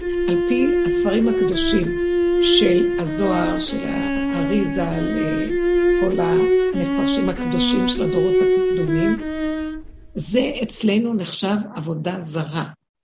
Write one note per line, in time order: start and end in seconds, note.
0.00 1.21 F4
1.21 1.51 F#4
1.52 1.82 E4
1.84 3.05 F4
3.05 3.66 D#4
3.68 4.91 C#4
4.91 5.48 D#4
5.48 6.09 F4
6.12 6.72 F#4
6.72 7.34 C#4
7.37 7.95 B3
7.95 8.87 F#4
8.87 9.18 E4
9.18 9.80 D#4